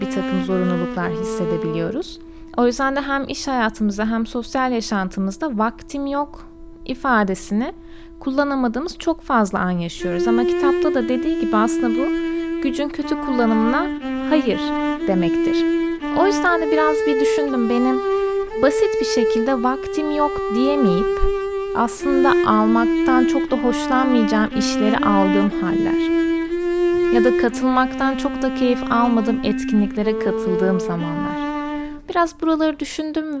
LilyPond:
\new Staff \with { instrumentName = "viola" } { \time 4/4 \tempo 4 = 60 c'8 b8 a4 e'2~ | e'1~ | e'2 f'4 e'4~ | e'4 d'4 c'8 d'8 e'4 |
d'8 a'4 g'4 a'4 g'8~ | g'2 f'8 e'4 d'8~ | d'8 c'8 d'8 e'4 f'4 c'8~ | c'2 a4 d'4 | }